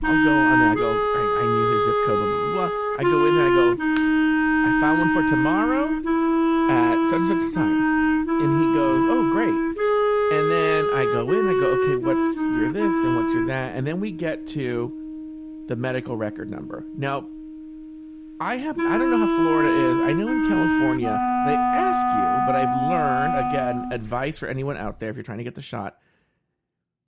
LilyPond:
\new Staff \with { instrumentName = "clarinet" } { \time 4/4 \tempo 4 = 80 dis'4 gis'2. | f'4 dis'2. | e'2 dis'4 e'4~ | e'4 gis'2 fis'4 |
e'8 dis'8 e'4 dis'2~ | dis'1~ | dis'4 e'2 dis'4 | b1 | }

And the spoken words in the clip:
I'll go on there. I go, I, I knew his zip code, blah, blah, blah, blah. I go in there. I go, I found one for tomorrow at such and such a time. And he goes, oh, great. And then I go in, I go, okay, what's your this and what's your that? And then we get to the medical record number. Now, I have, I don't know how Florida is. I know in California, they ask you, but I've learned, again, advice for anyone out there if you're trying to get the shot.